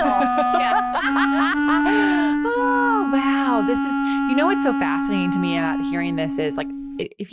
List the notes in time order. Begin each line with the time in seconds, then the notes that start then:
0.00 B3
1.00 C#4
1.50 D4
2.54 C#4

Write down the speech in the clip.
off. Yeah. oh wow. This is you know what's so fascinating to me about hearing this is like if